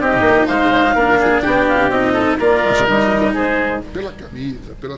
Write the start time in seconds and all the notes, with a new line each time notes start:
0.00 C4 D#4 G4 D#5
0.20 A#3
0.47 G#3 C5 F5
0.95 A#3 D4 A#4
1.20 G#4
1.41 B3 G4 G5
1.68 F5
1.89 C4 D#4 D#5
2.13 A4
2.39 A#3 F4 A#4 D5
2.64 G#3
2.84 G3 D#4 D#5
3.34 G#3 G#4 C5